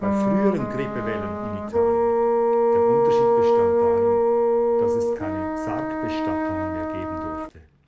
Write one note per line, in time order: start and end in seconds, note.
0.00 0.56 G3
0.56 1.72 G#3
1.72 5.18 A#3
5.18 7.49 D#4